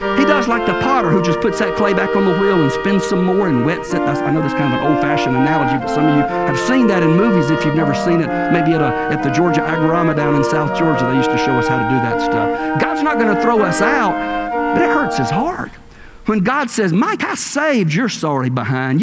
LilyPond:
<<
  \new Staff \with { instrumentName = "flute" } { \time 4/4 \tempo 4 = 124 d''4 f''4 d''4 dis''4~ | dis''1 | f''8 g''8 gis''4 f''4 g''4 | f''4. dis''8 d''2 |
dis''4 f''4 fis''4 f''4 | dis''4 d''4 dis''4 fis''4 | g''4 f''4 g''4 f''4 | dis''4 f''2 g''4 | }
  \new Staff \with { instrumentName = "oboe" } { \time 4/4 ais'4 c''4 ais'2~ | ais'1~ | ais'4 c''4. ais'4. | c''4 a'4 ais'2~ |
ais'4 gis'4 fis'4 b'8 ais'8~ | ais'8 gis'8 ais'2.~ | ais'2.~ ais'8 gis'8 | g'4 c''4 ais'2 | }
  \new Staff \with { instrumentName = "clarinet" } { \time 4/4 g'4 f'2 g'4~ | g'1 | f'4 dis'4 f'4 dis'8 d'8 | c'4 f'2. |
ais4 d'4 dis'4. d'8 | dis'4 f'4 ais4 dis'4~ | dis'4 d'4 dis'4 d'4 | dis'2 d'4 ais4 | }
  \new Staff \with { instrumentName = "bassoon" } { \time 4/4 g4 a4 ais4 dis4~ | dis2. dis'4 | d'4 c'4 d'4 dis'4 | a4 f4 ais4. gis8 |
g4 f4 dis4 gis8 ais8 | b4 ais4 fis8 f8 dis4~ | dis4 ais4 dis'4 ais4 | c'8 ais8 gis4 ais4 dis4 | }
>>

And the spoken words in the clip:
He does like the potter who just puts that clay back on the wheel and spins some more and wets it. That's, I know that's kind of an old fashioned analogy, but some of you have seen that in movies if you've never seen it. Maybe at, a, at the Georgia Agrirama down in South Georgia, they used to show us how to do that stuff. God's not going to throw us out, but it hurts his heart. When God says, Mike, I saved your sorry behind.